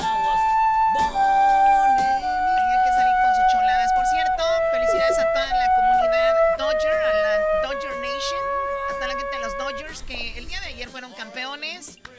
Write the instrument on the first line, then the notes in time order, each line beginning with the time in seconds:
flute
0.00 A5
1.13 G5
2.19 F#5
4.36 E5
5.48 F#5
6.01 E5
6.58 D#5
7.67 C#5